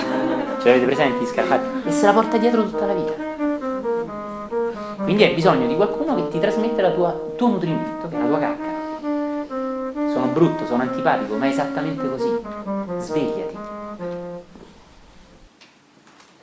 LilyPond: \new Staff \with { instrumentName = "bassoon" } { \time 4/4 \tempo 4 = 133 c4 c'4 b4 c'4 | d'4 dis'4 dis4 dis'8 d'8 | c'8 ais8 gis4 ais8 gis8 g8 f8 | dis4. d8 dis2~ |
dis4 dis'4 d'4 dis'4 | d'4 c'4 d'4 dis'4 | c'4 cis'4. c'8 ais8 gis8 | g8 f8 dis4 gis4 f4 | }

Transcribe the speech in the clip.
Ce l'avete presenti, scarafaggio? E se la porta dietro tutta la vita. Quindi hai bisogno di qualcuno che ti trasmette tua, il tuo nutrimento, che è la tua cacca. Sono brutto, sono antipatico, ma è esattamente così. Svegliati.